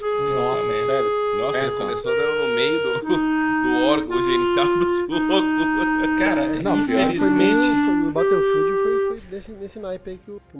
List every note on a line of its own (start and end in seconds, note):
0.00 2.03 G#4
2.03 3.02 A#4
3.02 4.04 D#4
4.07 5.08 F4
5.08 6.61 D#4
6.62 6.86 D4
6.86 7.12 C4
7.15 8.14 D4
8.14 9.16 G4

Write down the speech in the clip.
no nossa, lançamento. Sério? Nossa, é, ele então. começou dando no meio do, do órgão genital do jogo. Cara, não, infelizmente. Foi meio, foi, o Battlefield foi, foi nesse, nesse naipe aí que o, que o